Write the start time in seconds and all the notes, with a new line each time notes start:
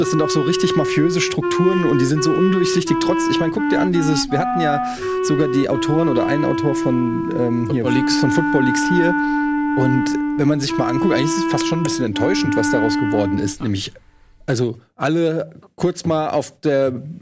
0.00 F#4
1.39 F4
2.13 F#4
2.83 E4
3.54 D4
3.90 C#4
4.26 B3
4.97 F#4
5.67 E4
7.81 D4
10.66 E4
12.11 D4